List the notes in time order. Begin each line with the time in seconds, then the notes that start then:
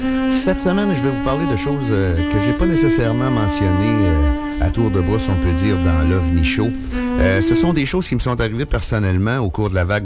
0.00 C4
0.42 C#4
2.16 D4
2.59 E4
3.02 D4
4.74 C4
6.92 B3
7.34 E4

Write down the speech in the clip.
Cette semaine, je vais vous parler de choses euh, que j'ai pas nécessairement mentionnées euh, à tour de brousse, on peut dire, dans l'OVNI Show. Euh, ce sont des choses qui me sont arrivées personnellement au cours de la vague